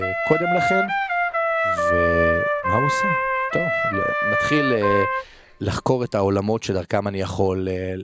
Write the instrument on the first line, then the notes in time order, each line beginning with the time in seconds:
trumpet
0.00 E5
0.42 F5
0.88 G5
1.08 F5
1.33 E5
1.76 D5
2.63 C5
3.50 E5
3.92 D5
4.81 C5